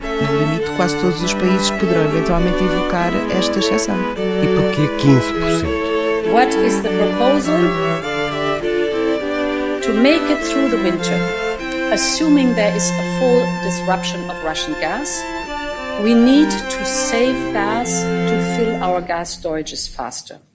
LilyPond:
<<
  \new Staff \with { instrumentName = "violin" } { \time 4/4 \tempo 4 = 101 e''4 fis''4 e''2 | d''4 e''8 d''8 cis''8 b'8 d''4~ | d''8 e''4 cis''4 a'4 d''8~ | d''8 e''4 f''8 e''8 d''4.~ |
d''8 e''2 f''4 g''8~ | g''8 a''2.~ a''8~ | a''8 g''16 a''2~ a''16 g''4~ | g''4.~ g''16 f''2~ f''16 | }
  \new Staff \with { instrumentName = "violin" } { \time 4/4 a'2 b'4 a'8 g'8 | fis'4 e'2 a'4 | b'4 gis'8 a'4 e'4 a'8 | b'8 cis''4 d''4 a'4 g'8~ |
g'4. c''2~ c''8~ | c''1~ | c''2 d''4. ais'8 | c''4. ais'8 a'2 | }
  \new Staff \with { instrumentName = "viola" } { \time 4/4 cis'4 d'2 cis'4 | d'4 b4 a8 b8 fis'4 | e'2~ e'8 cis'4 d'8~ | d'8 g'4 a'8 g'8 f'8 e'8 d'8~ |
d'8 c'8 d'8 e'4 a'4 e'8~ | e'8 f'2.~ f'8~ | f'1~ | f'8 d'8 e'4 c'2 | }
  \new Staff \with { instrumentName = "cello" } { \time 4/4 a4 d4 g4 a4 | b4 gis4 a8 gis8 fis4 | gis4 e8 a4. g8 fis8 | g8 f8 e8 d4 d'8 c'8 b8~ |
b8 c'8 b8 a8 g8 f8 a8 c'8~ | c'8 f2.~ f8 | f'4. e'8 d'8 c'8 ais8 g8 | c'4 c4 f2 | }
>>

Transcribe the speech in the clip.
no limite, quase todos os países poderão eventualmente invocar esta exceção. E porquê 15%? What is the proposal? To make it through the winter, assuming there is a full disruption of Russian gas, we need to save gas to fill our gas storages faster.